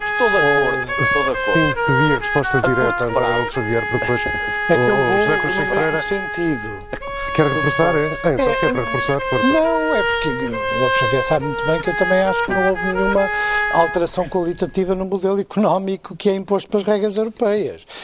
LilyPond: \new Staff \with { instrumentName = "oboe" } { \time 4/4 \tempo 4 = 137 gis'2 cis''4 c''4 | ais'4 gis'8 fis'8 f'4 ais'4 | gis'1~ | gis'1 |
cis''2. c''4 | cis''4 c''4 ais'2 | c''2 ais'4 gis'4 | ais'8 g'8 gis'8 ais'8 gis'2 | }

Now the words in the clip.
Estou de acordo. Estou de acordo. Sim, pedi a resposta direta a António Lopes Xavier para depois é que eu vou José Pacheco Pereira. sentido. Quer reforçar? É? Ah, então, se é para reforçar, força. Não, é porque o Lopes Xavier sabe muito bem que eu também acho que não houve nenhuma alteração qualitativa no modelo económico que é imposto pelas regras europeias.